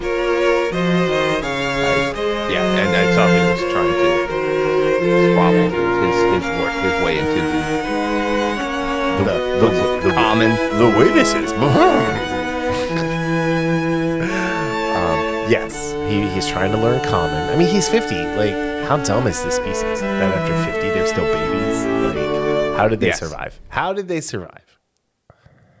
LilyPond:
<<
  \new Staff \with { instrumentName = "violin" } { \time 4/4 \tempo 4 = 84 cis''4 dis''4 f''4 dis''4 | f''4 cis''4 c''2 | ais'4 f''4 fis''2~ | fis''4 dis''4 gis''4 e''4 |
fis''2 gis''2 | a''2 fis''2~ | fis''1 | e''2. d''4 | }
  \new Staff \with { instrumentName = "violin" } { \time 4/4 ais'4 c''4 cis''4 c''4~ | c''4. ais'4. a'4 | f'4 ais'2 b'4 | cis''4 b'2. |
cis''4 b'2. | cis''2 a'2~ | a'2. b'4~ | b'4 a'4. g'8 fis'4 | }
  \new Staff \with { instrumentName = "viola" } { \time 4/4 f'4 fis'4 gis'2 | a'4 f'4 fis'4 f'8 dis'8 | cis'2 dis'2 | cis'4 fis'4 e'2~ |
e'4 dis'4 e'2~ | e'2 d'2~ | d'1~ | d'2 cis'4 a4 | }
  \new Staff \with { instrumentName = "cello" } { \time 4/4 ais4 f8 dis8 cis4 gis8 fis8 | f4 ais4 dis4 f4 | ais,4 ais4 dis4 gis4 | ais4 b4 e'4 gis4 |
a4 b4 e2 | a2 d2~ | d4 d'4. cis'8 b8 a8 | g8 e8 a4 a,4 d4 | }
>>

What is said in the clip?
I, yeah, and I saw he was trying to squabble his his his work his way into the The the, the, it, the, common. the way this is. um, yes, he he's trying to learn common. I mean, he's 50. Like, how dumb is this species that after 50 they're still babies? Like, how did they Yes. survive? How did they survive?